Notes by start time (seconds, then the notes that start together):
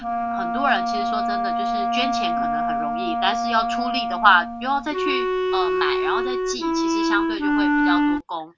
0.00 A#3
4.91 F#4
6.58 E4
7.38 D4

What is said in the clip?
很多人其实说真的，就是捐钱可能很容易，但是要出力的话，又要再去呃买，然后再寄，其实相对就会比较多工。